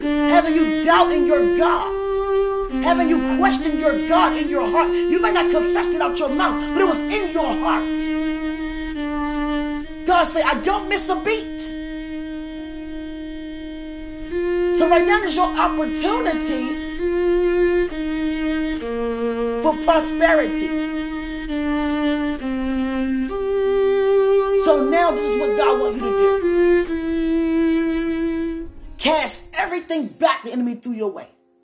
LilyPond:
\new Staff \with { instrumentName = "viola" } { \time 4/4 \tempo 4 = 67 d'8 dis'8 f'4 g'4 c'4 | dis'4 f'2 d'4 | dis'2 d'4 dis'4~ | dis'1 |
f'4 dis'2 f'4 | dis'4 ais4 dis'2 | d'4 c'4 g'2 | gis'4 g'8 f'8 e'2 | }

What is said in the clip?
having you doubt in your God, having you question your God in your heart. You might not confess it out your mouth, but it was in your heart. God said, I don't miss a beat. So right now is your opportunity for prosperity. So now this is what God wants you to do. Cast everything back the enemy threw your way.